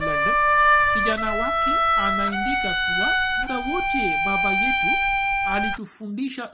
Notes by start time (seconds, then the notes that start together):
0.00 D5
1.16 E5
2.31 F#5
3.46 G5